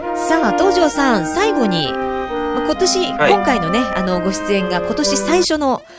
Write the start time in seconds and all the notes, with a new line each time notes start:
0.00 D#4 F4 A#4 F5
0.44 D4
0.91 D#4 G5
1.38 D4 F4
1.82 C4 G4 D#5
2.27 A#3 D4
2.73 G#3 C4 F5
3.18 G3 B3 D5
3.63 C4 D#5
4.09 G#3 D#4 C5
4.54 F3 G#4 D5
5.00 G3 G4 B4
5.24 F4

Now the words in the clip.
さあ東條さん最後にまあ今年、はい今回のね、あの、ご出演が今年最初の、